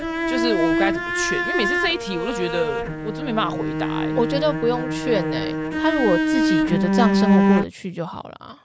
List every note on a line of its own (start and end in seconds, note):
0.00 0.94 E4
0.94 1.89 F4
1.90 2.85 A#3
2.87 5.71 D#3
5.71 6.67 D#4
6.68 7.63 G3